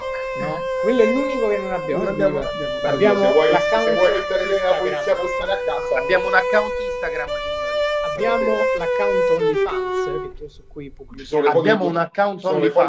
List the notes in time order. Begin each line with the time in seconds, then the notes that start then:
0.00 C5
2.41 D5
5.14 C5
5.45 B4
7.27 D5
8.19 C5
8.79 B4
9.38 A4
9.53 G4
9.70 F#4